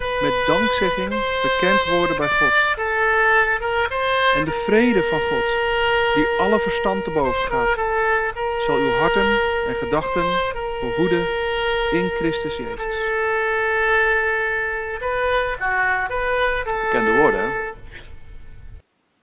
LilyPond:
\new Staff \with { instrumentName = "oboe" } { \time 4/4 \tempo 4 = 108 b'2 c''2 | d''4 a'4. ais'8 c''4 | ais'1~ | ais'4 c''8 ais'8 a'4 ais'4~ |
ais'2 c''4 ais'4~ | ais'2. a'4~ | a'2. b'4 | fis'4 b'4 a'2 | }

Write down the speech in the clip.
met dankzegging bekend worden bij God. En de vrede van God, die alle verstand te boven gaat, zal uw harten en gedachten behoeden in Christus Jezus. Bekende woorden.